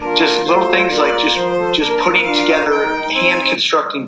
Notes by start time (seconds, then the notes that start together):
0.00 A#3 D4 F4 A#4
0.45 A3 F4 C5
0.90 A#3 A#4 D5
1.34 F3 C5
1.56 A4
1.77 A#3 D4 A#4
2.23 D4 F4 F5
2.67 D#4 G5
3.12 C4 C5 G#5